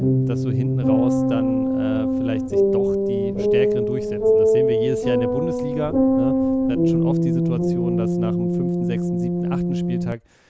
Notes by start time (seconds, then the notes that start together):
0.00 C3
0.82 C4
2.50 G3
3.37 G#3
4.20 A3
5.03 B3
5.92 C4
6.74 E3
7.58 F3